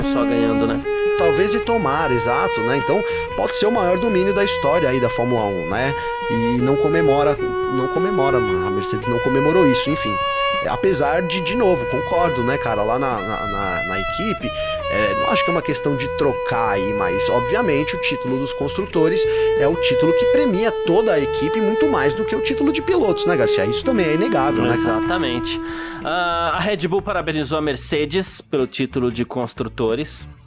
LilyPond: \new Staff \with { instrumentName = "violin" } { \time 4/4 \tempo 4 = 73 cis'4 gis'4 ais'2 | b'2. ais'4 | gis'4 fis'2 b'4 | cis''4 b'2. |
e''4. dis''8 cis''4 b'4~ | b'2. a'4 | b'4 a'2. | gis'4 e'2. | }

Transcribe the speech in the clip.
um só ganhando, né? talvez e tomar, exato, né? Então, pode ser o maior domínio da história aí da Fórmula 1, né? E não comemora, não comemora, a Mercedes não comemorou isso, enfim. É, apesar de, de novo, concordo, né, cara, lá na, na, na- na equipe, é, não acho que é uma questão de trocar aí, mas, obviamente, o título dos construtores é o título que premia toda a equipe muito mais do que o título de pilotos, né, Garcia? Isso também é inegável, né, cara? Exatamente. Ah, a Red Bull parabenizou a Mercedes pelo título de construtores.